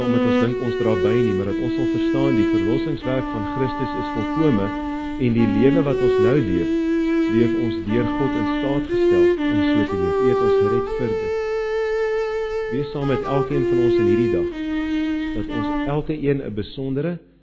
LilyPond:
\new Staff \with { instrumentName = "viola" } { \time 4/4 \tempo 4 = 120 b4 fis'2 e'4~ | e'2 d'2~ | d'2~ d'8. cis'4 fis'16~ | fis'8. e'2. d'16~ |
d'4.~ d'16 f'4 d'4 g'16~ | g'4.~ g'16 a'2~ a'16~ | a'2 gis'8 g'8 f'4~ | f'4 dis'2 d'4 | }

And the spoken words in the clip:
omdat ons dink ons dra by nie, maar dat ons sal verstaan die verlossingswerk van Christus is volkome en die lewe wat ons nou leef, leef ons deur God in staat gestel om so te leef. U het ons gered vir dit. Wees saam met elkeen van ons in hierdie dag dat ons elke een 'n besondere